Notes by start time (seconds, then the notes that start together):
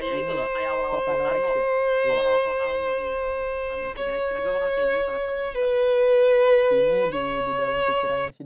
0.00 C5
3.96 C#5
5.54 B4
7.12 C#5